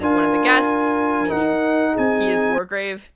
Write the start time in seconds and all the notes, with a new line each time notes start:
0.00 D4 F4 A#4 G#5
1.27 D#4 F#5
1.92 C4 G#4 G#5